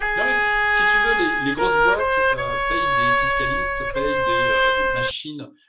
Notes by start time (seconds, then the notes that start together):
0.00 G#4
1.57 A#4
1.97 C5
2.36 C#5
3.94 C5